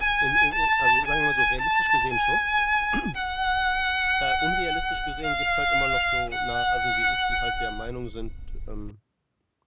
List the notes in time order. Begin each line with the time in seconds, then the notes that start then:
0.00 G#5
0.51 A5
1.05 G#5
1.58 A5
2.10 G#5
3.14 F#5
5.22 F5
6.31 F#5